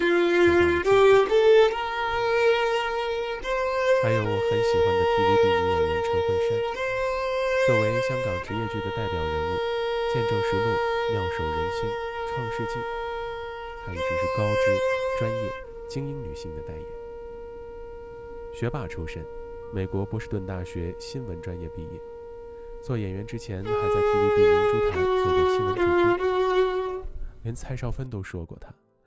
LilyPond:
\new Staff \with { instrumentName = "violin" } { \time 4/4 \tempo 4 = 71 f'4 g'8 a'8 ais'2 | c''4 ais'2. | c''2 ais'2~ | ais'1~ |
ais'8 c''2 ais'4.~ | ais'1~ | ais'1 | gis'4. fis'4 f'8 fis'4 | }